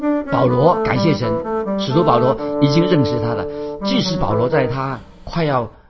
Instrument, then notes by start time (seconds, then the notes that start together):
bassoon
0.00 D4
0.25 C#4
0.47 B3
0.70 A3
0.94 G3
1.21 E3
1.43 A3
1.64 G3
1.89 A3
2.36 D3
3.80 G3
4.03 F#3
4.27 E3
4.49 D#3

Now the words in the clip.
保罗感谢神。使徒保罗已经认识他了，即使保罗在他快要